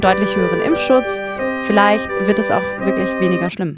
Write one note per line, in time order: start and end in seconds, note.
0.00 0.35 G3
0.00 3.49 G4
0.00 0.68 B4
0.00 0.71 D5
0.35 0.70 A3
0.68 1.03 B3
0.68 1.37 D5
0.68 1.39 G5
1.03 1.37 G3
1.37 2.06 C4
1.37 2.07 C5
1.37 2.08 D#5
2.06 2.76 G3
2.06 2.78 B4
2.06 2.78 D5
2.78 3.49 C4
2.78 3.47 C5
2.78 3.49 D#5